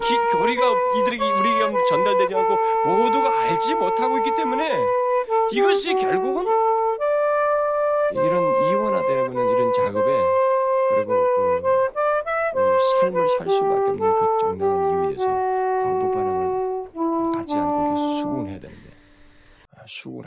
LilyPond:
\new Staff \with { instrumentName = "saxophone" } { \time 4/4 \tempo 4 = 103 ais'4 b'4 cis''4 b'4 | a'1 | b'4 a'8 g'8 fis'4 a'4 | d''2 c''2 |
b'4 c''2 b'4 | c''8 d''8 e''8 c''4 b'8 g'4 | a'4 g'4 fis'2~ | fis'4 e'4 d'2 | }